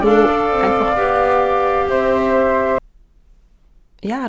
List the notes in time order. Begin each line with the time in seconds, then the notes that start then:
0.00 D4 A4 D5 F5
0.50 C4
0.95 B3 G4
1.87 C4 C5 E5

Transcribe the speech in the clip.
du einfach, ja,